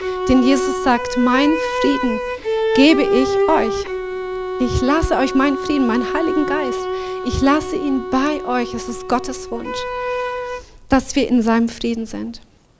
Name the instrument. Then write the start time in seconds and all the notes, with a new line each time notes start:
violin
0.00 F#4
0.93 B4
2.43 A4
2.88 G4
3.86 F#4
9.64 B4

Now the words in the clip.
Denn Jesus sagt, mein Frieden gebe ich euch. Ich lasse euch meinen Frieden, meinen Heiligen Geist. Ich lasse ihn bei euch. Es ist Gottes Wunsch, dass wir in seinem Frieden sind.